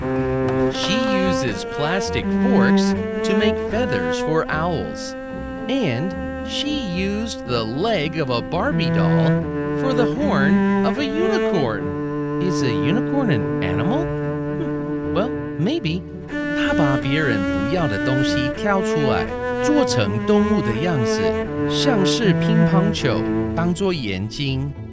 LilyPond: \new Staff \with { instrumentName = "cello" } { \time 4/4 \tempo 4 = 81 c4 c'4 ais4 g4 | a4 b4 c'2~ | c'2.~ c'8. e16~ | e8. d4 g4 a4 d16~ |
d1~ | d2 d'4 cis'4 | d'4 a4 b4 gis4 | a4 d4 e4 a,4 | }